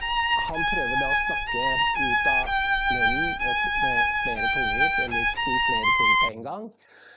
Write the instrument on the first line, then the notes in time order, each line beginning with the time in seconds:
violin
0.00 A#5
0.54 G#5
1.46 A#5
1.95 G#5
2.46 G5
3.39 G#5
4.35 G5
5.11 G#5
5.36 A#5
5.83 C6